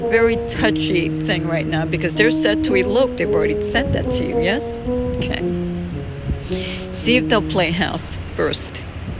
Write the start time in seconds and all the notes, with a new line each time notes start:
0.00 A#3
0.54 D#3
2.14 D#4
2.67 B3
3.22 G#3
3.73 C#4
4.04 B3
4.31 A#3
4.85 B3
5.39 F3
5.91 C#3
6.49 F#3
7.02 D#3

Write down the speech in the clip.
very touchy thing right now because they're set to elope. They've already sent that to you, yes? Okay. See if they'll play house first.